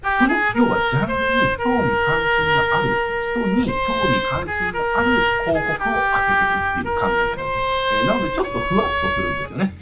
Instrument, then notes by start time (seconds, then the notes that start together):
oboe
0.03 G4
0.28 G#4
0.54 A#4
1.08 C5
1.58 A#4
3.66 C5
4.46 G#4
4.73 A#4
5.54 G#4
5.79 G4
6.84 A#4
7.36 C5
8.43 C#5